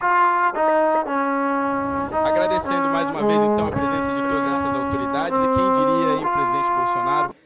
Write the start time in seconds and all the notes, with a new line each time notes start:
0.01 F4
0.55 D#4
1.06 C#4
2.11 D#4
2.64 C#4
3.19 G#3
3.72 C#4
5.28 C4
6.23 F4